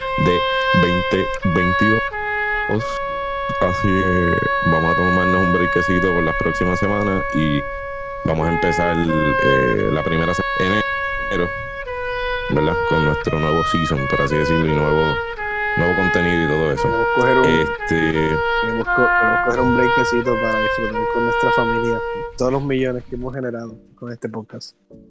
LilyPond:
\new Staff \with { instrumentName = "oboe" } { \time 4/4 \tempo 4 = 86 c''2 cis''4 gis'4 | cis''1~ | cis''1 | gis'4 c''4 cis''2~ |
cis''4 b'4 ais'4 dis''4 | cis''8 b'8 ais'4 gis'2 | ais'4. gis'8 ais'4 f'4 | ais'4 c''4 ais'2 | }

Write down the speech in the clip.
de 2022. Así que vamos a tomarnos un breakcito por las próximas semanas y vamos a empezar la primera semana en enero ¿verdad? Con nuestro nuevo season, por así decirlo, y nuevo, nuevo contenido y todo eso. Queremos coger un, este... queremos coger un breakcito para disfrutar con nuestra familia todos los millones que hemos generado con este podcast.